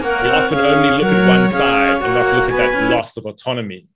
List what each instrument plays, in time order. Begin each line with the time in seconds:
0.00 cello A#3, clarinet A#4 F#5, viola C#5
0.27 cello C4
0.49 cello C#4, clarinet G#4 F5
1.00 cello F#3, clarinet A#4 F#5
1.51 cello C#4, clarinet G#4 F5
1.99 cello A#3, clarinet F#4 F#5
2.48 cello B3, viola B4, clarinet G#5
2.73 cello C#4, clarinet E4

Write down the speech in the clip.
will often only look at one side and not look at that loss of autonomy.